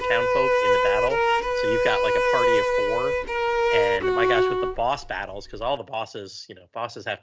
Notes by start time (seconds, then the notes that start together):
0.00 B4
1.09 A#4
1.41 B4
3.27 A#4
4.01 F#4